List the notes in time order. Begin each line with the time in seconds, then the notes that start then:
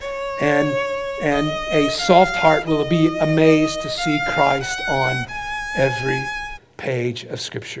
0.01 C#5
1.31 D#5
1.98 F5
2.66 D#5
3.97 F5
4.60 F#5
5.28 G#5